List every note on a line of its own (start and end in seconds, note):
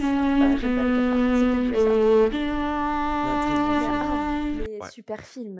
0.00 0.58 C#4
0.62 1.73 B3
1.73 2.31 A3
2.32 4.62 D4